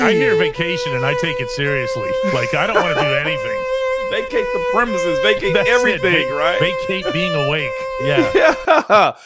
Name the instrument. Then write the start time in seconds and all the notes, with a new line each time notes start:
violin
0.00 A4
0.54 B4
1.64 C5
2.72 D5
3.24 C5
4.29 B4
4.86 C5
5.42 B4
5.96 C5
7.01 D5
7.58 C5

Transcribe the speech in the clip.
I hear vacation and I take it seriously. Like I don't want to do anything. Vacate the premises, vacate That's everything, Va- right? Vacate being awake. Yeah. Yeah.